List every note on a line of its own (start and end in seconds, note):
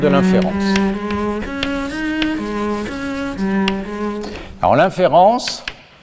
0.00 0.48 F#3
0.50 0.94 G3
0.94 1.41 G#3
1.45 1.90 C#4
1.90 2.37 D#4
2.37 2.85 G#3
2.88 3.36 C#4
3.36 3.84 G3
3.85 4.32 G#3